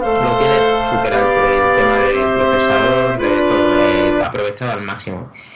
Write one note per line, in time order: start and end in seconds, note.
0.00 1.10 A3
0.00 1.07 A4
0.00 1.07 C5
0.00 2.11 F5
1.09 2.11 B3
1.09 3.16 G4
1.09 2.15 D5
2.11 3.17 C4
2.11 3.18 C5
2.11 3.20 E5
3.16 4.24 D4
3.16 4.22 F4
3.16 4.23 B4
3.23 4.24 D5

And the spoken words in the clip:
lo tiene súper alto, el tema del procesador, de todo, eh, aprovechado al máximo.